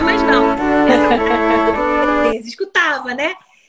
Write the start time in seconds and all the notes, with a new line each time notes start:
0.00 A3 C#4 E4 A4
0.56 D3 D4 F#4
0.86 G#4 B4
1.15 A3 E4 A4 C#5
1.74 B3 D4 D5
2.05 G#4